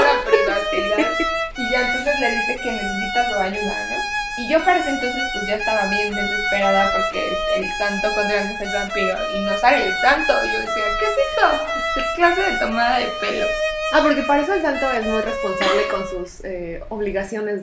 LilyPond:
\new Staff \with { instrumentName = "violin" } { \time 4/4 \tempo 4 = 118 b'8 cis''8 dis''4 e''4 fis''4 | gis''4 fis''2 gis''4~ | gis''4 fis''2 gis''4 | fis''4 e''4 dis''4 gis''4~ |
gis''4 fis''8 e''8 dis''4 fis''4 | gis''4 e''4 dis''4 e''4 | fis''4 dis''2.~ | dis''4 e''8 dis''8 cis''2 | }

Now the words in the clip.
la privacidad. Y ya entonces le dice que necesita su ayuda, ¿no? Y yo para ese entonces pues ya estaba bien desesperada porque es el santo contra las mujeres vampiro y no sale el santo. Yo decía, ¿qué es esto? ¿Qué clase de tomada de pelo? Ah, porque para eso el santo es muy responsable con sus eh, obligaciones